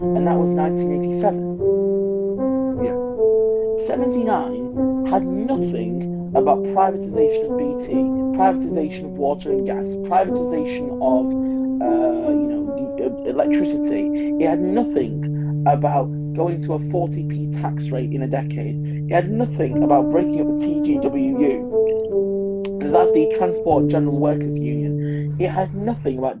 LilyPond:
\new Staff \with { instrumentName = "tuba" } { \time 4/4 \tempo 4 = 76 f2 g4 c'8 b8 | a4 b4 c'4 f4 | g4 a8 b8 c'4 fis4 | g4 b4 c'4 e'8 d'8 |
cis'4 d'2 d4~ | d1~ | d4 d'4. cis'8 b8 a8 | g4 a4 d2 | }